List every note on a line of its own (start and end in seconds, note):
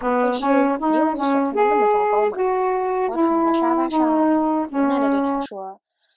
0.01 0.39 B3
0.39 0.78 C#4
0.78 1.16 D#4
1.16 1.53 C#4
1.53 2.31 G#4
2.32 3.10 F#4
3.11 3.88 E4
3.88 4.66 D#4
4.68 5.46 C#4